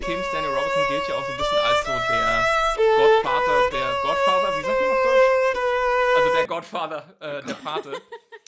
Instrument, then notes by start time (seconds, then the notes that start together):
violin
0.02 C#5
1.38 D5
1.85 E5
2.77 A4
3.24 B4
3.71 C#5
4.63 C5
5.54 B4